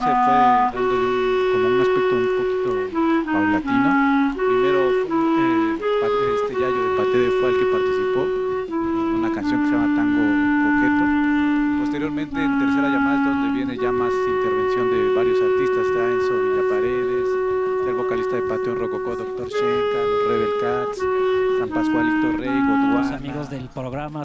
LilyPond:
\new Staff \with { instrumentName = "clarinet" } { \time 4/4 \tempo 4 = 83 b4 fis'2. | e'8 dis'8 cis'4 fis'4 e'4 | gis'4 fis'2. | e'4 d'2.~ |
d'4 cis'2 fis'4~ | fis'1~ | fis'2. gis'4~ | gis'4 fis'4 dis'4 cis'4 | }